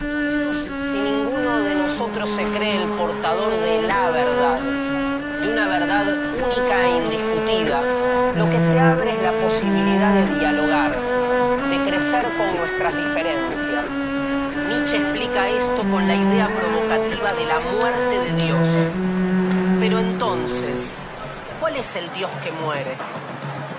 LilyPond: \new Staff \with { instrumentName = "cello" } { \time 4/4 \tempo 4 = 92 d'4 cis'4 d'4 gis4~ | gis4 a4 b4 cis'4 | d'4.~ d'16 b4 a4 b16~ | b8. e4 a4 g4 d'16~ |
d'8. b4 cis'8 d'8 e'8 fis'8 d'16~ | d'16 e'8 d'8 cis'4 d'4 b8.~ | b16 g4 a4 ais8. b4 | e4 fis2 b,4 | }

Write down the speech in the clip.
si ninguno de nosotros se cree el portador de la verdad, de una verdad única e indiscutida, lo que se abre es la posibilidad de dialogar, de crecer con nuestras diferencias. Nietzsche explica esto con la idea provocativa de la muerte de Dios. Pero entonces, ¿cuál es el Dios que muere?